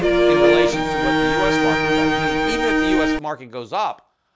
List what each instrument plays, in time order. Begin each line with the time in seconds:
0.00 cello A#3, viola F4, violin A#4 D5
0.70 cello D#3, viola D#4, violin G5
2.49 cello D#4